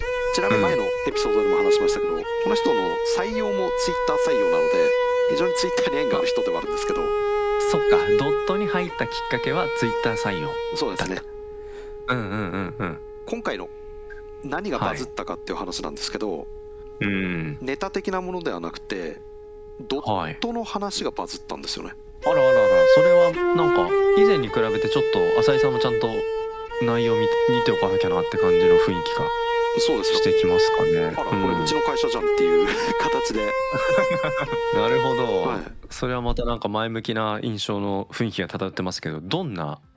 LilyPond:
\new Staff \with { instrumentName = "violin" } { \time 4/4 \tempo 4 = 54 b'4 gis'4 ais'4 b'4~ | b'2 gis'2 | ais'2 gis'2~ | gis'1~ |
gis'1 | c''4 f'8 g'8 a'2 | ais'4. a'8 ais'4 a'4 | ais'4 gis'8 ais'8 c''4 ais'4 | }